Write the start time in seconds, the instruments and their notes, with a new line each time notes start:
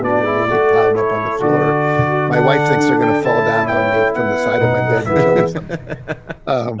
0.00 tuba B3, trombone D4, horn F#4, trumpet D5
0.23 trombone E4, horn G#4
0.48 tuba A3, trombone F#4, horn A4
0.94 trombone E4, trumpet C#5
1.40 tuba D3, trombone F#4, trumpet D5
2.08 horn F#4
2.30 trombone D4, horn A4, trumpet F#5
2.76 tuba D4
3.01 trumpet G5
3.22 tuba C#4, trombone E4, trumpet A5
3.67 tuba B3, horn C#5, trumpet G5
3.92 tuba A3
4.14 tuba B3, horn B4, trumpet F#5
4.59 tuba B2, trombone D#4
4.85 horn A4
5.05 tuba E3, trombone B3, horn G#4, trumpet E5